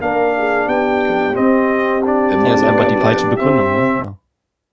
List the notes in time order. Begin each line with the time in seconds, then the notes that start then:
0.00 A#3 D4 A#4 F5
0.37 G#4
0.66 B3 G4 G5
1.33 C4 D#5
2.04 D4 D5
2.70 B3
3.36 C4 E5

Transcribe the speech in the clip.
Genau. Immer Ja, ist einfach die falsche bleiben. Begründung, ne? Ja.